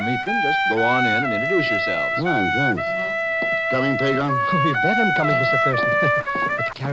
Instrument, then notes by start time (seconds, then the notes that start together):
trumpet
0.00 F#5
0.26 G5
0.76 F#5
1.24 E5
2.24 F#5
2.76 E5
4.26 C#5
4.74 F#5
5.23 E5
5.72 D5
6.25 C#5
6.48 D5
6.57 E5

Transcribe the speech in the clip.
meet them, just go on in and introduce yourselves. Fine, thanks. Coming, Pagan? Oh, you bet I'm coming, Mr. Thurston. but